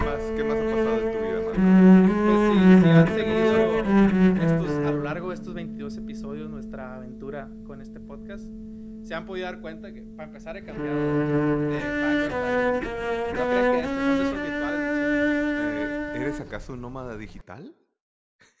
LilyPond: \new Staff \with { instrumentName = "cello" } { \time 4/4 \tempo 4 = 117 a2. fis4 | gis4 fis8 e8 a4. g8 | fis8 e8 d4 a2~ | a1~ |
a1~ | a4 d2 d'4 | b4 ais4 b4 cis'4 | d'1 | }